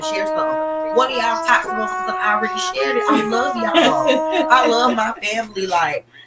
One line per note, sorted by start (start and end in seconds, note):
0.00 1.09 D#4
1.10 1.64 E4
1.66 2.75 F#4
2.76 3.31 G#4
3.31 3.57 F#4
3.57 3.84 E4
3.84 4.93 D#4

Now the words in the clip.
to share something, one of y'all toxic motherfuckers and I already shared it. I love y'all. I love my family. Like